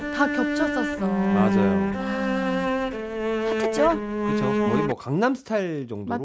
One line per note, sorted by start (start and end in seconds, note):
0.00 0.97 D4
0.97 1.93 G3
1.93 2.92 C4
2.92 3.90 A3
3.90 4.89 G#3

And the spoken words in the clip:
다 겹쳤었어. 맞아요. 아, 핫했죠? 그쵸. 거의 네. 뭐 강남 스타일 정도로.